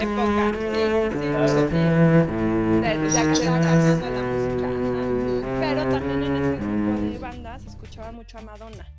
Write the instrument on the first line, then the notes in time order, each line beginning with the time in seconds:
cello
0.00 G#3
0.54 A3
1.13 D3
1.71 E3
2.27 A2
2.85 D#3
3.42 E3
4.00 B2
5.43 C3
6.00 C#3
6.58 G#2